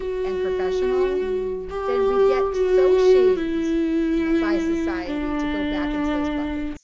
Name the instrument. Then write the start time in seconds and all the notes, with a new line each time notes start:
viola
0.00 F#4
1.69 G4
2.52 F#4
3.36 E4
5.06 D4